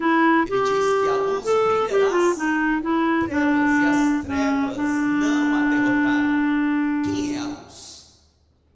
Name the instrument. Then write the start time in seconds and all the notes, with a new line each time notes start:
clarinet
0.00 E4
0.47 G4
1.43 A4
1.90 G4
2.10 F4
2.36 D#4
2.81 E4
3.29 D4
4.24 C#4
4.75 D4